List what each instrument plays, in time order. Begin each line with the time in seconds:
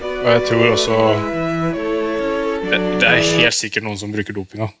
0.00 cello B3, viola F#4, violin B4 D5
0.46 cello A3
0.88 cello G#3, viola E4, violin E5
1.33 cello E3
1.72 cello A3, violin A4 C#5
2.19 cello C#4
2.62 cello F#3, viola D4, violin D5
3.05 cello E3, viola E4, violin G#4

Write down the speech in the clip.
og jeg tror også det, det er helt sikkert noen som bruker dopinga.